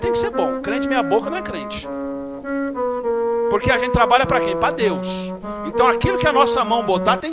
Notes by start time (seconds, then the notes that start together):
0.00 A#3
0.31 C4
0.61 C#4
1.21 G#3
1.81 C#3
2.42 C#4
2.74 B3
3.02 A#3
3.59 B3
4.22 E3
4.78 F#3
5.42 G#3
5.72 A#3
6.00 B3
6.30 A#3
6.61 G#3
6.92 F#3